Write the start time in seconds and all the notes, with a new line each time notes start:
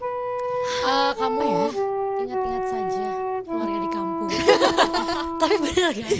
0.00 B4
1.13 A4
1.70 G4
2.27 F#4
3.43 E4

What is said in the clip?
Eh, kamu ingat-ingat saja keluarga di kampung. Tapi bener kan?